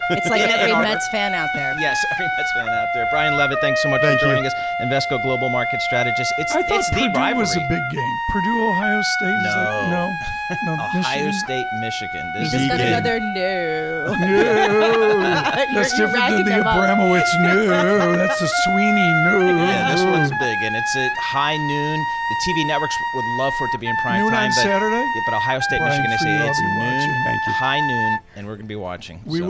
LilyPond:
\new Staff \with { instrumentName = "trumpet" } { \time 4/4 \tempo 4 = 68 f''4 fis''4 gis''8 fis''8 f''4 | dis''4 f''2.~ | f''4 ais''4 fis''4 gis''4~ | gis''4 fis''2. |
gis''2 fis''4 f''4 | dis''4 f''4 g''4 gis''4 | ais''2. a''4 | ais''4 g''4 a''2 | }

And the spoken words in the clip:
It's like every Mets fan out there. Yes, every Mets fan out there. Brian Levitt, thanks so much Thank for joining you. us. Invesco Global Market Strategist. It's I thought it's Purdue the rivalry. was a big game. Purdue Ohio State. No, like, Oh. no, no. Ohio Michigan? State, Michigan. This we just got game. another no. No, that's you're, different you're than the Abramowicz. no, that's a Sweeney. No. Yeah, this one's big, and it's at high noon. The TV networks would love for it to be in prime noon time. on but, Saturday. Yeah, but Ohio State, Brian Michigan, they say it's noon, watching. Thank you. high noon, and we're going to be watching. We so.